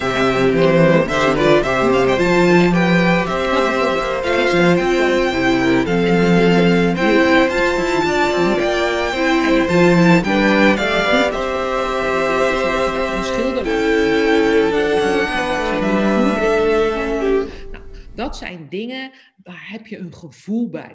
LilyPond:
<<
  \new Staff \with { instrumentName = "violin" } { \time 4/4 \tempo 4 = 110 e''4 c''4 e''8 d''8 e''8 f''16 g''16 | a''4 g''4 e''4.~ e''16 f''16~ | f''8. g''2 f''4~ f''16~ | f''8. g''4 a''2 g''16~ |
g''4.~ g''16 a''4 g''4 f''16~ | f''8. e''2.~ e''16~ | e''4 g''2 fis''4~ | fis''4 e''2. | }
  \new Staff \with { instrumentName = "violin" } { \time 4/4 g'2 c''8 b'8 c''4~ | c''4 b'4 c''2~ | c''2~ c''16 ais'8 a'4~ a'16~ | a'8. c''2 d''4~ d''16~ |
d''8. c''2 b'4 d''16~ | d''8. c''2.~ c''16~ | c''4 a'2. | b'2 a'4. g'8 | }
  \new Staff \with { instrumentName = "viola" } { \time 4/4 c'2 g'8 f'8 g'4 | f'4 g'2~ g'8. f'16~ | f'4.~ f'16 e'4 c'4~ c'16~ | c'8. e'4 f'2~ f'16~ |
f'8. e'4 f'8 e'8 d'4 g'16~ | g'1~ | g'4 e'2 d'4~ | d'2. cis'4 | }
  \new Staff \with { instrumentName = "cello" } { \time 4/4 c4 e4 d4 c4 | f2 c'4~ c'16 ais8 a16~ | a16 f8 c'4 c4 f4~ f16~ | f8. c'4 f'8 e'8 d'8 c'8 ais16~ |
ais8. c'4 f4 g4 a16~ | a16 b8 c'2.~ c'16~ | c'4 cis'2 d'8 cis'8 | b8 a8 g4 a2 | }
>>